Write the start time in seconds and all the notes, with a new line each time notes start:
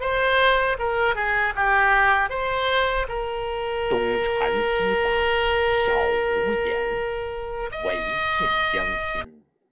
0.00 C5
0.78 A#4
1.15 G#4
1.55 G4
2.29 C5
3.08 A#4
7.71 D#5